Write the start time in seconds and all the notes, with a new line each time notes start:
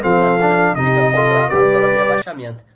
0.00 F3 C4 A4 F5
0.40 D4
0.75 C3 D#4 G4 D#5
1.13 F4 A4
1.48 G3 G4 B4 D5